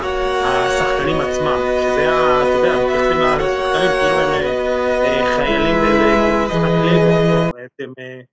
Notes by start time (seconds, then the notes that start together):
0.00 A#3 F#4 C#5 F#5
1.05 B3 D#5
1.33 B4
2.87 E5
3.38 A#3 C#5 F#5
4.41 B3 B4 D#5
5.44 G#3 E4 E5
6.48 E3 G#4 D#5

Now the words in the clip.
השחקנים עצמם, שזה, אתה יודע, מתייחסים לשחקנים כאילו הם אה, אה, חיילים באיזה משחק לגו, טוב, אתם